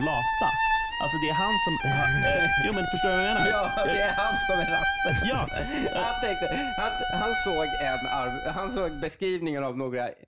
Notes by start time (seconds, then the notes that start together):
0.00 A5
0.91 A#5
1.80 G5
2.72 F#5
3.63 G5
5.47 F#5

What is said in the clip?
lata. Alltså det är han som... Ha, eh, jo, men förstår du vad jag menar? Ja, det är han som är rassen. Ja. Han, tänkte, han, han, såg en arv, han såg beskrivningen av några